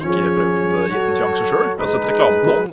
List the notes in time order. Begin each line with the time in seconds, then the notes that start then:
0.00 F3 C#4 G#4 C#5
0.90 F#3 F#4 A4
1.77 G#3 D#4 G#4 B4